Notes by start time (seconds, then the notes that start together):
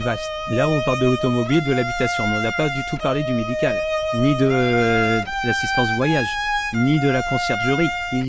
0.00 D#5
1.48 F5
2.99 D#5
4.49 F5
5.26 G5
6.01 G#5
6.74 F5